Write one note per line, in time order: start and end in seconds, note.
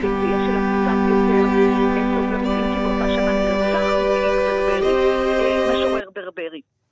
0.00 4.81 G3
0.00 3.60 B3
0.00 3.60 G4
0.00 2.41 G4
2.44 4.81 D5
3.60 6.00 G4
3.60 4.80 B4
4.81 6.00 C4
4.81 6.00 C5
4.81 6.00 D#5